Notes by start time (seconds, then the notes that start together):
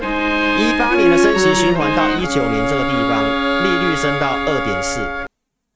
0.00 G#3 D#4 C5 G#5
0.89 C#4 F4 C#5
1.32 F#3 F#4 A#5
1.55 F4
1.73 G#3 D#4 C5
1.79 G#5
1.99 F#5
2.19 C#4 G#4 C#5 F5